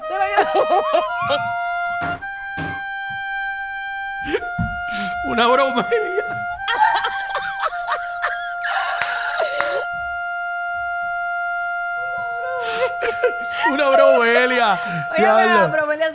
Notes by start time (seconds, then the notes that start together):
0.00 D#5
1.07 F5
2.20 G5
4.38 F5
6.57 G5
7.69 F5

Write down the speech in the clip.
fue la gran- una bromería. Una bromelia. Oye, pero las bromelias